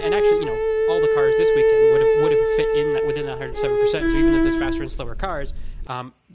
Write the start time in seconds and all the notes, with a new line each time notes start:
0.00 G#4
0.42 A4
3.53 G#4
3.99 E4